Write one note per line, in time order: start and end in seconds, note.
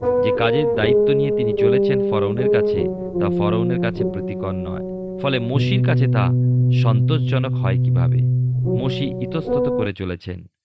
0.01 0.39 B3
0.39 0.79 A#3
0.81 1.56 G#3
1.56 2.35 G3
2.37 2.76 G#3
2.77 3.13 F#3
3.13 3.92 F3
3.97 5.53 F#3
5.53 8.65 B2
8.65 9.44 F#3
9.46 9.86 B3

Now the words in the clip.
যে কাজের দায়িত্ব নিয়ে তিনি চলেছেন ফরৌনের কাছে, তা ফরৌনের কাছে প্রীতিকর নয়। ফলে মসির কাছে তা সন্তোষজনক হয় কীভাবে? মসি ইতস্তত করে চলেছেন।